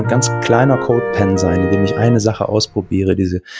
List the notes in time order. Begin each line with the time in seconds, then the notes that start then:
0.00 A#2 D4 F4 A#4
0.45 A#3
0.68 G#3 C4
0.89 G3 A#3 A#4 D5
1.12 F3 G#4
1.32 D#3 G4 D#5